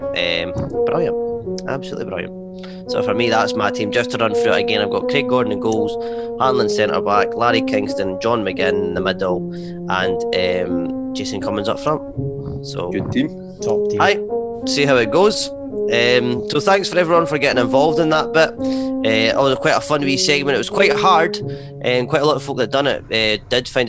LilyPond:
\new Staff \with { instrumentName = "tuba" } { \time 4/4 \tempo 4 = 84 cis'4 ais4 fis2 | b2 ais4 b4 | ais4 gis4 ais8 c'8 cis'4 | gis8 fis8 f4 ais4 c'4 |
cis'4 cis4 fis4 gis4 | ais8 c'8 cis'4 gis2 | cis'8 c'8 ais4 c'4 cis'4 | fis4 gis4 cis2 | }